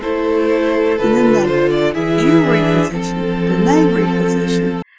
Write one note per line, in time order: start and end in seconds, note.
0.00 0.99 A3
0.00 0.99 E4
0.00 1.93 A4
0.00 0.98 C5
0.98 1.95 D3
0.98 1.93 F4
0.98 1.45 B4
1.45 1.69 C5
1.69 1.94 D5
1.93 2.90 E3
1.93 2.42 E4
1.93 2.90 G#4
1.93 2.91 E5
2.42 2.90 D4
2.90 4.82 F3
2.90 4.82 C4
2.90 4.82 A4
2.96 4.82 A4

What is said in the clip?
And then they, you reposition, then they reposition,